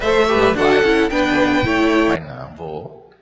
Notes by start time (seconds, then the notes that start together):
0.00 A3 A4 C5 E5
0.27 G4 B4
0.54 D4 F#4 A4 F#5
0.82 C#4 E4
1.09 B3 D4 B4 G5
1.64 A3 E4 C#5